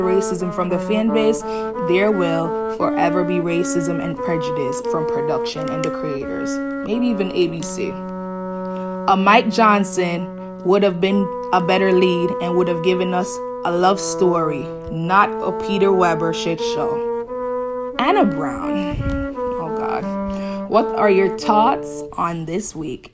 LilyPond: \new Staff \with { instrumentName = "bassoon" } { \time 4/4 \tempo 4 = 87 a8 gis8 fis8 d8 a8 b8 cis'8 a8 | d'4 cis'4 b4 ais4 | c'4 cis'4 cis4 fis4~ | fis1 |
b1 | e2 a2 | ais4 b4 cis'4 d'8 cis'8 | b8 a8 g4 a4 d4 | }